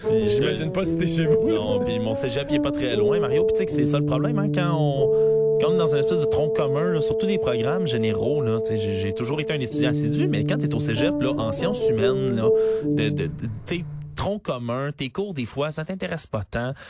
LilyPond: \new Staff \with { instrumentName = "tuba" } { \time 4/4 \tempo 4 = 145 a8 gis8 fis4 e4 a4 | b4 cis'4 d'4 gis4 | a4 d2. | a1~ |
a1~ | a2.~ a8 d8~ | d2~ d8 d'4 cis'8 | b8 a8 g4 a4 d4 | }